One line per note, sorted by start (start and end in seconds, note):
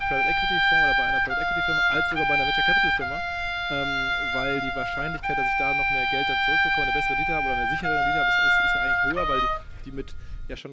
0.00 1.29 G5
1.29 2.15 F5
2.15 3.00 G5
3.00 5.17 F5
5.22 7.83 G5
7.83 9.13 F5
9.15 9.59 D#5